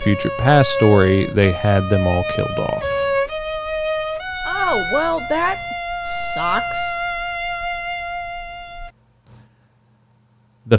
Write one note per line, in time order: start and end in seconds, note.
0.00 1.36 C#5
1.40 2.81 D#5
2.81 3.27 C#5
3.28 4.19 D#5
4.19 5.13 F#5
5.17 8.90 F5